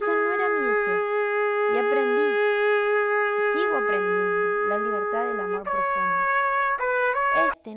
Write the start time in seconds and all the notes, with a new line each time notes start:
0.00 G#4
5.66 C#5
6.79 B4
7.14 C#5